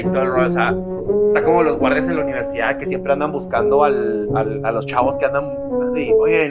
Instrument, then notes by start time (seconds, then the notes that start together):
tuba
0.03 F#3
0.35 F3
0.67 F#3
1.07 G#3
1.43 A#3
1.80 C4
2.14 C#4
2.83 F#3
3.56 G#3
4.29 C#3
5.01 C#4
5.70 B3
6.06 A3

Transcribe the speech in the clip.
y todo el rollo, o sea, está como los guardias en la universidad que siempre andan buscando al, al, a los chavos que andan y, oye,